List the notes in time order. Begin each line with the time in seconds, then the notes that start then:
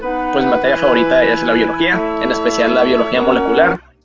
0.00 B3 D#4 B4 F#5
0.61 E3 E4 G#5
1.88 A3 C#5 E5
3.13 A#3 C#4 F#5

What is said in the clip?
Pues materia favorita es la biología, en especial la biología molecular.